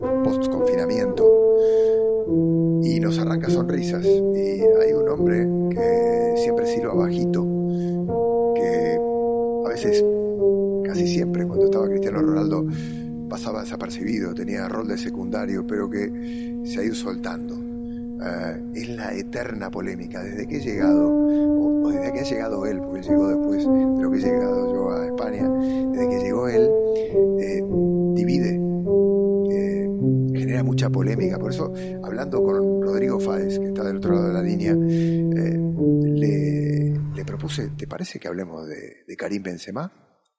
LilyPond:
\new Staff \with { instrumentName = "tuba" } { \time 4/4 \tempo 4 = 52 c'8 b8 a4 e4 f8 g8 | a8 f8 ais4 f4 ais4~ | ais8 gis8 g8 f8 g8 dis8 ais4~ | ais1~ |
ais2 d'4 cis'4 | d'8 c'8 b4 c'8 b8 a8 g8 | f4 g4 c4 fis4 | g4. f8 e4 d4 | }